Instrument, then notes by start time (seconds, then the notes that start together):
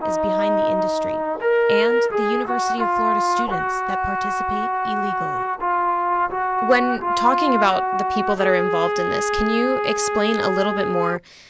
trombone
0.00 D#4
1.40 A#4
2.10 G#4
2.47 F#4
2.78 F4
3.49 F#4
5.60 F4
6.30 F#4
7.00 F4
7.67 F#4
8.38 G#4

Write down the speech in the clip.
is behind the industry and the University of Florida students that participate illegally. When talking about the people that are involved in this, can you explain a little bit more